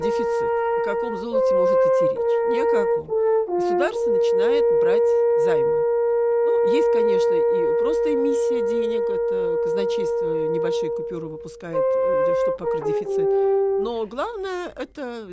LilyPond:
\new Staff \with { instrumentName = "horn" } { \time 4/4 \tempo 4 = 138 ais'2. c''4~ | c''4 ais'2 a'4 | f'4 ais'2.~ | ais'1~ |
ais'1~ | ais'1~ | ais'2. c''4~ | c''4 ais'8 gis'8 g'2 | }